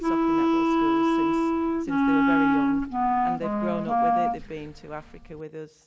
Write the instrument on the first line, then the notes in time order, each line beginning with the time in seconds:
clarinet
0.00 E4
1.86 C#4
2.89 B3
3.38 G#3
3.85 A#3